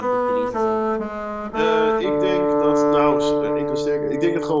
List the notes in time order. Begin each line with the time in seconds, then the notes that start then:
0.00 B3
0.53 A3
0.98 G#3
1.53 A3
2.01 D3